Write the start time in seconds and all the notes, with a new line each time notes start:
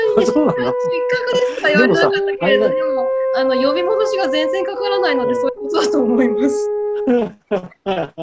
0.00 B4
1.60 G4
2.38 C5
4.75 B4
5.56 G#4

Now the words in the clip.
に失格ですとか言われなかったけれど、ででもあの呼び戻しが全然かからないので、うん。そういうことだと思います。